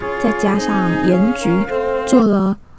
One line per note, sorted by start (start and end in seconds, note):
0.00 0.56 C#4
0.00 0.55 F4
0.00 1.38 G#4
0.00 0.56 C#5
0.56 1.11 C4
0.56 1.12 D#4
0.56 1.11 G#5
1.11 1.68 C#4
1.11 2.22 F5
1.40 1.68 A#4
1.68 2.22 A3
1.68 2.22 C4
1.68 2.22 C5